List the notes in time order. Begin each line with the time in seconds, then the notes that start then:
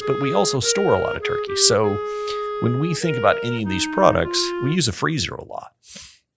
0.00 G#4
0.61 A#4
1.20 G#4
1.46 G4
1.80 G#4
3.00 A#4
3.62 D#4
4.21 F4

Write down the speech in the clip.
But we also store a lot of turkey. So when we think about any of these products, we use a freezer a lot.